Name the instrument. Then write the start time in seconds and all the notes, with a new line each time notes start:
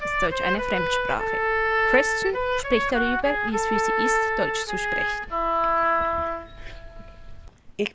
oboe
0.00 D5
0.30 C5
0.57 B4
1.18 A4
2.33 B4
2.63 C#5
2.93 F#4
3.22 G#4
3.51 A4
4.67 G#4
5.30 E4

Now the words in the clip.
ist Deutsch eine Fremdsprache. Christian spricht darüber, wie es für sie ist, Deutsch zu sprechen. Ich